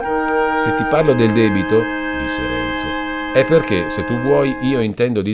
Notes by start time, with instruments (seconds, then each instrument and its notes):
0.00 bassoon D#3, clarinet D#4, oboe A#4, flute G5
0.95 bassoon G#3, oboe C5, flute G#5